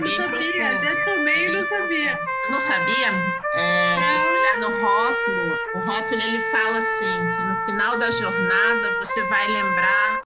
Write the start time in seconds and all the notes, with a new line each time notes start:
0.01 D5
2.26 C5
3.43 D5
3.96 C5
4.53 A#4
5.67 A4
7.90 A#4
9.09 C5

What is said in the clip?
não sabia. Profundo, Até tomei e não sabia. Você não sabia? É, não. Se você olhar no rótulo, o rótulo ele fala assim: que no final da jornada você vai lembrar